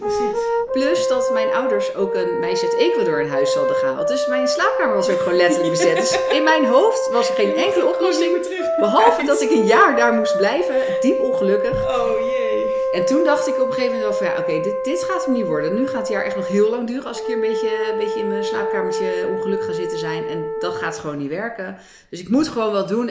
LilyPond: \new Staff \with { instrumentName = "horn" } { \time 4/4 \tempo 4 = 91 gis'8 ais'8 c''2 ais'4~ | ais'4 c''4 d''4 c''4~ | c''1~ | c''4 e''4 a'4 d''4 |
c''1~ | c''1~ | c''2 a'2~ | a'1 | }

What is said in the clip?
Precies. Plus dat mijn ouders ook een meisje uit Ecuador in huis hadden gehaald. Dus mijn slaapkamer was ook gewoon letterlijk bezet. Dus in mijn hoofd was er geen enkele oplossing. Meer terug. Behalve dat ik een jaar daar moest blijven. Diep ongelukkig. Oh jee. En toen dacht ik op een gegeven moment wel van ja, oké, dit, dit gaat hem niet worden. Nu gaat het jaar echt nog heel lang duren als ik hier een beetje, een beetje in mijn slaapkamertje ongelukkig ga zitten zijn. En dat gaat gewoon niet werken. Dus ik moet gewoon wat doen.